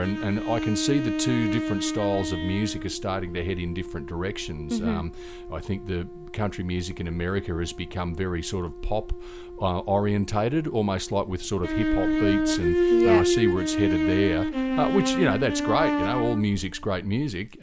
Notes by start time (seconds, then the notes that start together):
0.00 D#4
2.89 F4
11.63 D#4
12.60 F4
13.56 D#4
14.52 C4
15.48 D4